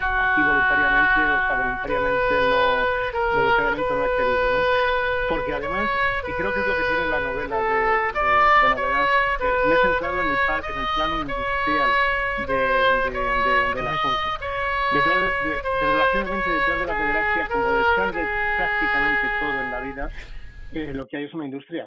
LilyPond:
\new Staff \with { instrumentName = "oboe" } { \time 4/4 \tempo 4 = 96 fis'2. b'4~ | b'4 ais'4 b'2~ | b'4 cis''4 b'2 | a'4 d''4 cis''4 b'4 |
cis''4 dis''4 cis''2 | c''4 cis''4 dis''4 cis''4~ | cis''4 c''4 cis''4 gis'4 | ais'4 gis'2. | }